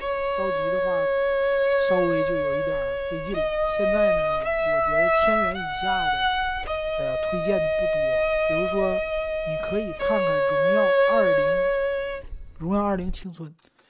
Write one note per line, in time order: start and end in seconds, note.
0.00 3.33 C#5
3.33 4.44 D#5
4.44 5.54 E5
5.54 6.65 F#5
6.66 9.99 D#5
9.99 12.21 C#5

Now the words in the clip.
着急的话，稍微就有一点费劲了。现在呢，我觉得千元以下的，哎呀，推荐的不多。比如说，你可以看看荣耀二零，荣耀二零青春。